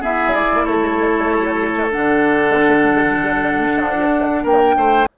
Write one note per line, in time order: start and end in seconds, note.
0.00 0.32 B3
0.00 0.67 E4
0.00 0.63 G#4
0.00 0.34 E5
0.32 1.90 E4
0.32 0.65 D5
0.64 1.94 A3
0.64 4.42 A4
0.64 1.91 C#5
1.90 3.81 D3
1.90 5.06 D4
1.90 4.44 F#5
3.81 4.44 D4
4.42 4.75 A#3
4.42 4.74 A#4
4.42 5.07 G5
4.76 5.07 A3
4.76 5.07 C5